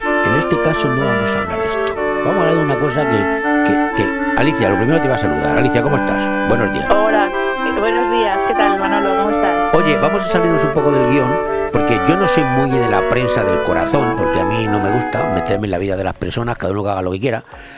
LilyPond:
<<
  \new Staff \with { instrumentName = "flute" } { \time 4/4 \tempo 4 = 123 d''2 e''2 | d''2 e''4 fis''4 | a''4. g''8 fis''2 | g''1 |
a''4 g''4 a''8 g''8 f''4 | e''2 d''4. e''8 | fis''4 g''4 fis''8 e''8 d''4 | e''8 fis''8 gis''4 fis''4 e''4 | }
  \new Staff \with { instrumentName = "oboe" } { \time 4/4 a'4 d''2 cis''4 | a'1~ | a'1 | b'2 c''2~ |
c''4 cis''8 d''8 e''4 d''4~ | d''4 cis''4 a'2 | d''2 cis''4 b'4~ | b'8 cis''8 b'8 a'4 gis'4. | }
  \new Staff \with { instrumentName = "clarinet" } { \time 4/4 f'2 ais'4 a'8 g'8 | fis'2 cis'4 d'4 | e'8 d'8 e'4 d'2~ | d'2 e'8 f'8 g'8 e'8 |
f'4 g'8 f'8 e'8 a'4. | ais'4 a'8 g'8 fis'4. g'8 | a'4 b'4 fis'2 | e'2 dis'4 b4 | }
  \new Staff \with { instrumentName = "bassoon" } { \time 4/4 d'8 c'8 ais8 a8 g4 a4 | d2 a4 d'4 | cis'2 d'4 d4 | g2 c'8 d'8 e'8 c'8 |
f'4 e'8 d'8 cis'4 d'4 | g4 a4 d2 | d'8 cis'8 b4 ais4 b8 a8 | gis8 a8 b4 b,4 e4 | }
>>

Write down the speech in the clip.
En este caso no vamos a hablar de esto. Vamos a hablar de una cosa que, que, que- Alicia, lo primero te iba a saludar. Alicia, ¿cómo estás? Buenos días. Hola, eh, buenos días. ¿Qué tal, Manolo? ¿Cómo estás? Oye, vamos a salirnos un poco del guion, porque yo no soy muy de la prensa del corazón, porque a mí no me gusta meterme en la vida de las personas, cada uno que haga lo que quiera.